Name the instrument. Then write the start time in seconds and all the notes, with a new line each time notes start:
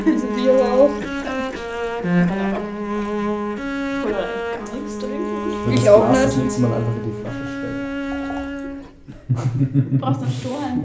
cello
0.00 G#3
1.04 C#4
1.26 C4
1.55 A#3
2.03 F3
2.29 G3
2.57 G#3
3.57 C#4
4.10 A#3
4.58 G#3
7.27 C#4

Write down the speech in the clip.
Sophie aber auch. Hoppalabab. Ich wollte eigentlich gar nichts trinken. Ich würde Ich das auch Glas nicht. das nächste Mal einfach in die Flasche stellen. Du brauchst einen Strohhalm.